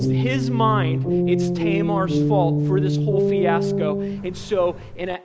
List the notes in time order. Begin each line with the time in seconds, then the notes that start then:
0.00 C3
1.05 F3
1.57 E3
2.06 D3
3.10 G3